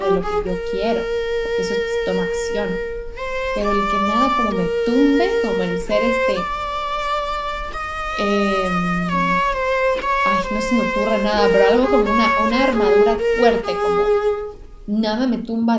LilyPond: \new Staff \with { instrumentName = "viola" } { \time 4/4 \tempo 4 = 132 g'8 gis'8 ais'2.~ | ais'2. c''4 | d''2 ais'2~ | ais'4 c''4 d''2~ |
d''4 dis''2. | cis''4 c''4 cis''4 c''4~ | c''4 ais'4 gis'8 cis''4 c''8 | gis'4 ais'4 gis'2 | }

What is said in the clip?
de lo que yo quiero, porque eso toma acción. Pero el que nada como me tumbe, como el ser este... Em, ay, no se me ocurre nada, pero algo como una, una armadura fuerte, como nada me tumba